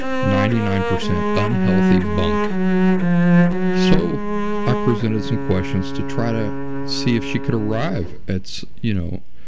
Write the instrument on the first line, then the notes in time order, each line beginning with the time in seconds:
cello
0.00 C4
0.52 A#3
1.01 G#3
1.50 F#3
2.02 G#3
2.50 F#3
3.00 F3
3.51 F#3
4.00 G#3
5.02 C#3